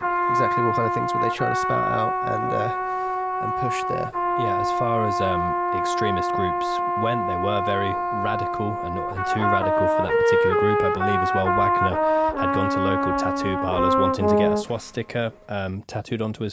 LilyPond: \new Staff \with { instrumentName = "trombone" } { \time 4/4 \tempo 4 = 131 f'2. fis'4~ | fis'1~ | fis'4 f'2.~ | f'1~ |
f'1 | fis'8 f'8 dis'4 ais'4 gis'4 | fis'4 f'4 dis'4 cis'4~ | cis'2 c'4 gis4 | }